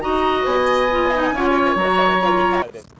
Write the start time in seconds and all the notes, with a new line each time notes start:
0.00 D#4 F#4 D#5 A#5
0.44 B3 G#5
0.90 F4
1.13 D#4
1.31 C#4 F4 C#5
1.75 F#3 F#4 A#5
2.21 F4